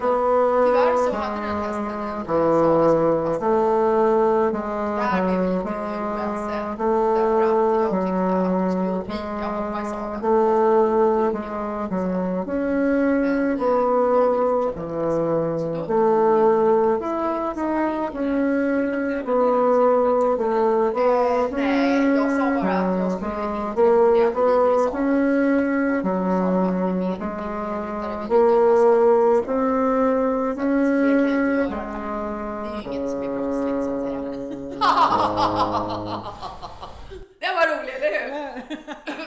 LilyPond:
\new Staff \with { instrumentName = "bassoon" } { \time 4/4 \tempo 4 = 53 b4 gis4 e4 a4 | gis8 fis8 gis4 a4 fis4 | gis4 a4 gis8 fis8 cis'4 | b4 e4 a4 e'8 dis'8 |
cis'4 b4 a8 b8 cis'4 | fis8 gis8 ais8 b8 cis'4 fis4 | gis4 ais4 c'4 cis'4 | gis4 cis2 gis,4 | }